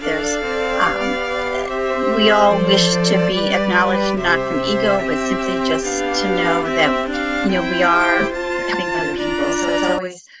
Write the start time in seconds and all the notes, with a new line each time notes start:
0.00 D4 A4 D5 F5
0.41 C4
0.82 B3 G4
1.66 C4 C5 E5
2.49 F3 A4 D5
3.32 G3 G4 B4
4.15 C3 C5 E5
4.97 C4 G4
5.83 B3 D4 F5
6.64 C4 E5
7.06 D4 F5
7.48 E4 C5 G5
7.90 G4
8.31 F4 A5
9.16 D4 D5 A#5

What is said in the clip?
there's um, we all wish to be acknowledged not from ego, but simply just to know that you know we are helping other people. So it's always